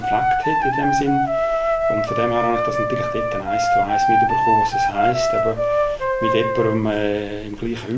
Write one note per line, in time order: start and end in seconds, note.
0.00 0.42 F#5
0.43 0.61 A5
0.61 0.72 G5
0.72 0.82 A5
0.82 1.03 G5
1.05 1.26 F#5
1.26 2.06 E5
2.06 3.42 D5
3.45 3.87 F5
3.87 4.28 G5
4.28 4.70 A5
4.71 4.92 G5
4.93 5.13 F5
5.13 5.55 E5
5.56 5.98 D5
5.99 6.83 C5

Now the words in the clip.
gepflegt hat in dem Sinn. Und von dem her habe ich das natürlich dort eins zu eins mitbekommen, was es heisst, eben mit jemandem äh, im gleichen